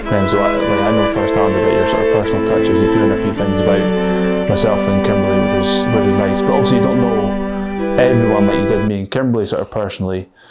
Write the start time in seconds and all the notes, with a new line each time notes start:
0.00 G#3 E4 B4 E5
0.59 D5
1.12 A3 A4 C5
2.22 A2 C4 E4 A4
3.35 F#3 D4 A4 D5
3.93 C4
4.47 G3 B3 G4
7.78 E4 B4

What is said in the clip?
Um, so I, like I know firsthand about your sort of personal touches. You threw in a few things about myself and Kimberly, which was which was nice. But obviously, you don't know everyone like you did me and Kimberly sort of personally